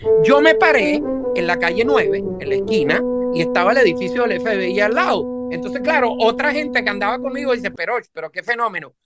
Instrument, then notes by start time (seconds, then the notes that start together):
tuba
0.03 A3
0.80 D4
1.03 C4
1.22 B3
1.83 A3
2.03 G3
2.24 F#3
2.45 G3
2.66 A3
2.85 B3